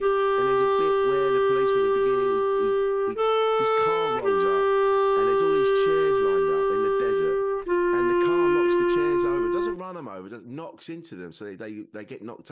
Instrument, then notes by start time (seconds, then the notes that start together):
clarinet
0.00 G4
3.15 A4
4.22 G4
7.66 F4